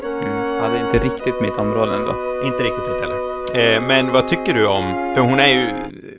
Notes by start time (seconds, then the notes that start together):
0.00 A#3 C#4 C#5 F#5
1.18 B3 F#4 B4 D#5
3.53 C4 G#4
4.72 C#4 F4 F5
5.28 C4 D#4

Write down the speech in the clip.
Mm. Ja, det är inte riktigt mitt område ändå. Inte riktigt mitt heller. Eh, men vad tycker du om, för hon är ju,